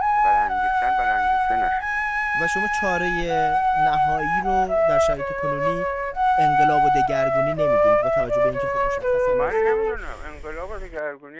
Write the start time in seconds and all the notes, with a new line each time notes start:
0.00 G#5
0.48 F#5
1.79 G#5
3.27 F#5
4.18 G#5
4.42 F#5
4.68 E5
5.17 C#5
6.12 F#5
7.07 E5
7.56 D5
8.02 E5
8.28 D5
8.53 C#5
9.02 B4
9.50 A4